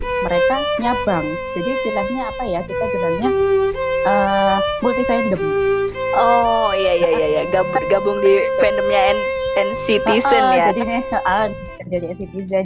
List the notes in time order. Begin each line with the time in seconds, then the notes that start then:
0.02 B4
0.28 C5
0.53 D5
0.81 B4
1.07 C5
2.68 B4
3.22 G4
3.74 C5
4.27 D5
4.80 C5
5.37 G4
5.93 C5
6.44 D5
6.95 C5